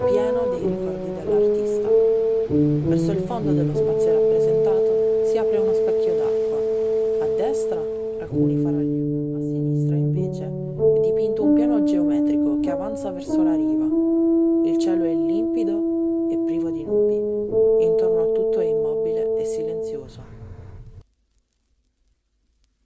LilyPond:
\new Staff \with { instrumentName = "tuba" } { \time 4/4 \tempo 4 = 96 b4 fis4 gis4 a4 | d8 e8 fis8 d8 a2~ | a1~ | a4~ a16 d2~ d8.~ |
d16 fis4 a4 d'4.~ d'16~ | d'16 cis'4 dis'4 e'4.~ e'16~ | e'2. gis4 | a1 | }